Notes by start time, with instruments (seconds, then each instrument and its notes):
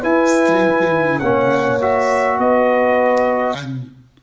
0.00 trombone E4, tuba E4, horn B4, trumpet G#5
1.19 tuba A#3, trombone C#4, horn C#5, trumpet F#5
1.80 trombone F#4, trumpet E5
2.38 tuba B3, horn B4, trumpet D#5